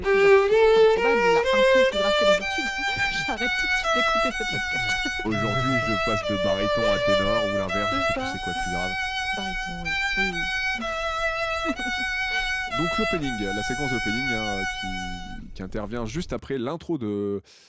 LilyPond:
\new Staff \with { instrumentName = "violin" } { \time 4/4 \tempo 4 = 125 g'4 a'4 ais'4 c''4 | d''4 g''2 fis''4 | e''4 fis''2 e''4~ | e''4 d''2. |
e''4 fis''2.~ | fis''8 g''4 fis''4 e''4.~ | e''8 fis''2 e''4 fis''8~ | fis''1 | }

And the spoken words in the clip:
écoutent. Genre, c'est improbable, il a un ton plus grave que d'habitude. J'arrête tout de suite d'écouter ces podcasts. Aujourd'hui, je passe de baryton à ténor, ou l'inverse, je sais ça. plus c'est quoi le plus grave. Bariton, oui. Oui, oui. Donc l'opening, la séquence d'opening hein, qui, qui intervient juste après l'intro de...